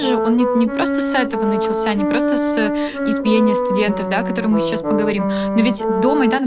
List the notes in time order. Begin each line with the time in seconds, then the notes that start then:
0.00 A3
0.37 B3
0.65 C#4
1.31 A3
1.96 D4
2.92 C#4
3.22 B3
3.86 F#3
4.49 E3
4.81 D3
5.16 G3
5.77 A3